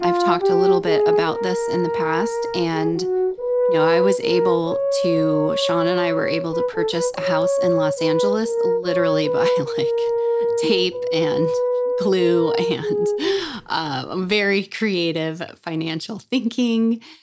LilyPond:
\new Staff \with { instrumentName = "horn" } { \time 4/4 \tempo 4 = 143 f'4 g'4 gis'4 ais'4~ | ais'2~ ais'8 gis'8 fis'4 | b'2 ais'4 cis''4~ | cis''2.~ cis''8 b'8 |
a'8 b'8 cis''2 b'4 | ais'4 cis''4 b'4 ais'4~ | ais'2 b'2~ | b'4 ais'4. gis'4 g'8 | }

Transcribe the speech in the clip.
I've talked a little bit about this in the past and you know, I was able to, Sean and I were able to purchase a house in Los Angeles literally by like tape and glue and uh, very creative financial thinking